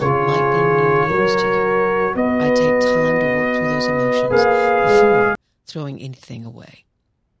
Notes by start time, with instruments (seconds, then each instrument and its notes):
0.00 tuba C#3, trombone F4, horn G#4, trumpet C#5
1.06 tuba F#3, trombone F#4, horn A#4
2.15 tuba B3, horn B4, trumpet D#5
4.29 tuba A#3, trombone G#4, trumpet F5
4.86 tuba G#3